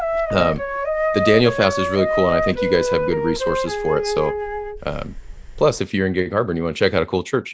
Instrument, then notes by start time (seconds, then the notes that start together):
flute
0.00 E5
0.26 D#5
0.57 C#5
0.85 D#5
1.43 C#5
1.96 D#5
2.55 B4
3.09 A#4
3.39 C5
3.66 G#4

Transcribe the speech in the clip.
Um, the Daniel fast is really cool. And I think you guys have good resources for it. So, um, plus if you're in Gig Harbor and you want to check out a cool church,